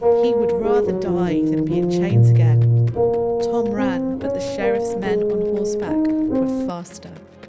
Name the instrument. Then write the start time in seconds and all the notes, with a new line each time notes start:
tuba
0.01 A#3
0.63 G#3
0.85 F#3
1.05 F3
1.26 D#3
1.70 F3
2.10 A#2
2.95 A#3
3.76 C4
4.22 C#4
4.60 A#3
5.03 G#3
5.86 D#4
6.30 C4